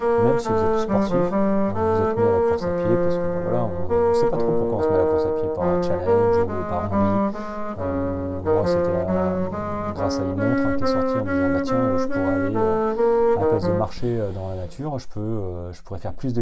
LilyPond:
\new Staff \with { instrumentName = "bassoon" } { \time 4/4 \tempo 4 = 139 ais4 a4 g8 f8 g4 | a4 ais4 f2~ | f4 ais4 ais,4 dis4~ | dis4 f4 ais4 gis4 |
g4 gis4 cis4. dis8 | f4 fis4 gis4 cis4 | cis'4 c'4 cis'4 c'4 | cis'4 a4 ais4 dis8 f8 | }